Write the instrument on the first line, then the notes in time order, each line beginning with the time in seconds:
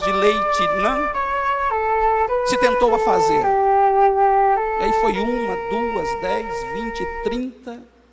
flute
0.00 D5
1.14 C#5
1.70 A4
2.28 B4
2.87 A4
3.43 G4
4.56 A4
5.14 A#4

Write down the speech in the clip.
de leite não se tentou a fazer. E aí foi uma, duas, dez, vinte, trinta.